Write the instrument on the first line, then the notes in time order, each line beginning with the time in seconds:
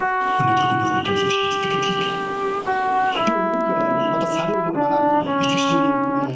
trombone
0.00 F#4
1.04 G4
2.66 F#4
3.15 E4
4.74 D4
5.24 C#4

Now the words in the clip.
өнөөдөр хүний хувьд төлөв шийддэг гэдгийг. Би өмнөх одоо сарын өмнө манай итгэгч нарын